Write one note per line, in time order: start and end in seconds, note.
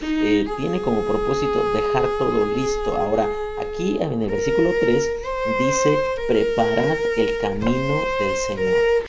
0.02 0.45 D#4
0.45 4.26 G#4
4.28 5.23 A#4
5.23 6.17 C5
6.17 7.60 A#4
7.61 8.56 C5
8.56 9.04 A#4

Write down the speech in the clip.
eh, tiene como propósito dejar todo listo. Ahora, aquí en el versículo 3 dice, preparad el camino del Señor.